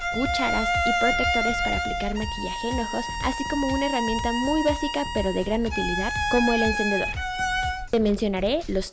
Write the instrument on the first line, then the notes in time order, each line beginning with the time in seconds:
violin
0.00 F5
2.15 A#5
5.70 G#5
7.16 F#5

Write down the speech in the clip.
cucharas y protectores para aplicar maquillaje en ojos, así como una herramienta muy básica pero de gran utilidad como el encendedor. Te mencionaré los